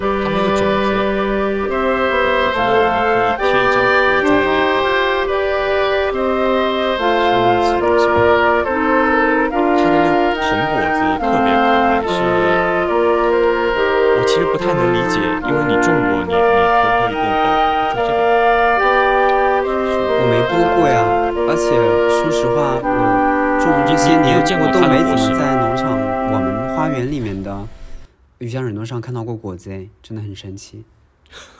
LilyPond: <<
  \new Staff \with { instrumentName = "flute" } { \time 4/4 \tempo 4 = 71 d''2 e''4 f''4 | g''2~ g''16 d''4 dis''8.~ | dis''16 f''4 d''4 c''8 ais'8 f''8.~ | f''16 g''4 f''4 dis''4 d''8 c''16~ |
c''2~ c''16 ais'4 f''8.~ | f''16 g''4 f''4 g''4 dis''8.~ | dis''16 f''4 d''4.~ d''16 g''4 | f''4 e''2. | }
  \new Staff \with { instrumentName = "oboe" } { \time 4/4 b'2 c''2 | d''4 c''4~ c''16 b'4 c''8.~ | c''4~ c''16 ais'4 a'4 ais'8.~ | ais'4~ ais'16 c''4 a'4 ais'8.~ |
ais'4~ ais'16 a'4 f'4 d''8.~ | d''16 dis''4 d''2 c''8.~ | c''4~ c''16 ais'4.~ ais'16 g'4~ | g'1 | }
  \new Staff \with { instrumentName = "clarinet" } { \time 4/4 g'2. a'4 | g'1~ | g'16 f'2 dis'4 f'8.~ | f'16 dis'4 c'4 f'4.~ f'16~ |
f'16 g'4 f'8 dis'8 d'4 ais'8.~ | ais'2~ ais'16 g'4.~ g'16~ | g'16 f'2~ f'8. d'4~ | d'4 c'2. | }
  \new Staff \with { instrumentName = "bassoon" } { \time 4/4 g2 c'8 b8 a4 | b4 d'16 dis'8 f'8 g'4 c'8.~ | c'16 a4 ais4 c'4 d'8.~ | d'16 dis'4 a4 f4 ais8.~ |
ais16 dis4 f4 ais,4 ais8.~ | ais16 dis'4 ais4 b4 c'8 ais16~ | ais16 a4 ais4.~ ais16 b4~ | b4 c'2. | }
>>